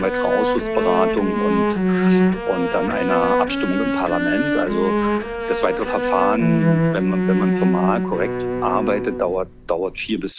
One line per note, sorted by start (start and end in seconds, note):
0.00 0.58 B3
0.59 1.17 A3
1.18 1.75 G#3
1.75 2.32 F#3
2.32 2.91 A#3
2.91 3.47 B3
3.47 4.06 C#4
4.08 4.67 D4
4.68 5.21 G#3
5.21 5.79 A#3
5.84 6.39 B3
6.39 6.97 E3
6.97 8.12 F#3
8.12 9.28 B2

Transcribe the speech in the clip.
weitere Ausschussberatung und, und dann eine Abstimmung im Parlament. Also das weitere Verfahren, wenn man, wenn man formal korrekt arbeitet, dauert, dauert vier bis